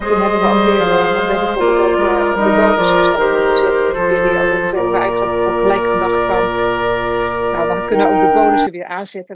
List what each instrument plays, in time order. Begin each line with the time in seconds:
0.00 bassoon G#3, clarinet G#4, oboe C5, flute D#5
0.40 bassoon G3
0.78 bassoon F3, flute F5
1.17 bassoon G#3
1.57 bassoon A#3, clarinet F4, flute D5
1.97 bassoon G#3, oboe A#4
2.34 bassoon G3, clarinet D#4, flute D#5
2.76 bassoon F3, clarinet F4, flute D5
3.15 bassoon D#3, clarinet G4, flute C5
3.93 bassoon F3, clarinet F4, oboe A4
4.73 bassoon A#2, oboe A#4, flute D5
7.90 bassoon D#3, clarinet D#4, flute G5
8.30 clarinet D4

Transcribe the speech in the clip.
Toen hebben we ook weer, uh, want we hebben bijvoorbeeld ook uh, de bonussen stop moeten zetten in die periode. En dus toen hebben we eigenlijk ook gelijk gedacht van, nou, we kunnen ook de bonussen weer aanzetten.